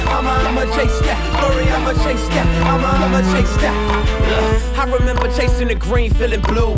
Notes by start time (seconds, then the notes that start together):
0.00 A3
1.15 D#3
2.28 E3
2.85 F#3
3.47 G#3
4.05 A3
4.60 B3